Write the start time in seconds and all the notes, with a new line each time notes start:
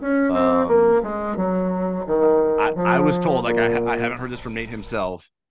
0.00 C#4
0.33 C4
0.67 A#3
1.03 G#3
1.36 F#3
2.06 D#3
2.75 F3
3.42 A#2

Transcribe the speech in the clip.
Um, I, I was told like I I haven't heard this from Nate himself,